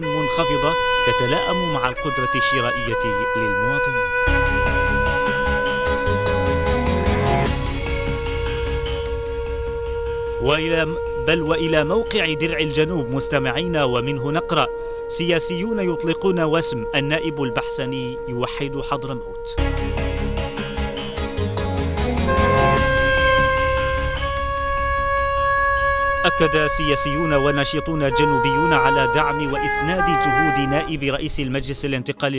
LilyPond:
\new Staff \with { instrumentName = "oboe" } { \time 4/4 \tempo 4 = 62 b'2 cis''4 b'4~ | b'1 | ais'1~ | ais'1~ |
ais'1~ | ais'2. c''4~ | c''4 cis''2.~ | cis''4 ais'4. gis'8 g'4 | }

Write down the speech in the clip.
منخفضة تتلائم مع القدرة الشرائية للمواطنين. وإلى بل وإلى موقع درع الجنوب مستمعين ومنه نقرأ. سياسيون يطلقون وسم النائب البحسني يوحد حضرموت أكد سياسيون وناشطون جنوبيون على دعم وإسناد جهود نائب رئيس المجلس الانتقالي